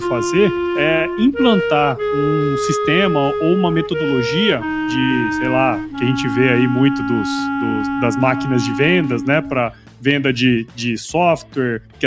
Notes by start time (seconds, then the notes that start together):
0.00 F4
1.33 A#4
1.96 G#4
3.90 A#4
4.58 D#4
5.89 C#4